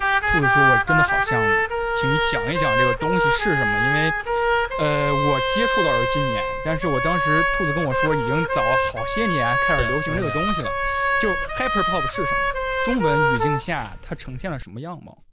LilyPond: \new Staff \with { instrumentName = "oboe" } { \time 4/4 \tempo 4 = 141 g'8 gis'8 g'4 f'8 g'8 a'4 | ais'2 c''4 ais'4 | gis'2 ais'4 c''4~ | c''1 |
cis''2~ cis''8 c''8 ais'4 | c''4 cis''2. | dis''4 cis''2 dis''4~ | dis''8 cis''4 c''4 ais'4 a'8 | }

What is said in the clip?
兔子说，我真的好像请你讲一讲这个东西是什么，因为，呃，我接触到是今年，但是我当时兔子跟我说，已经早好些年开始流行这个东西了。就 hyper pop 是什么？中文语境下它呈现了什么样貌？